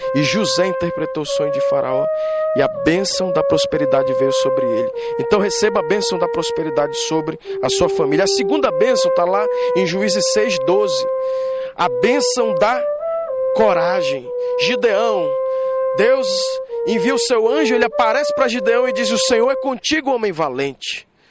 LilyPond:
\new Staff \with { instrumentName = "horn" } { \time 4/4 \tempo 4 = 97 c''2 cis''4 dis''4~ | dis''8 cis''16 c''16 cis''4 c''2 | ais'1 | g'2 c''4 b'4 |
c''2. b'4 | c''8 d''8 e''8 c''4. b'4 | c''2. ais'4 | a'4 d''4 c''2 | }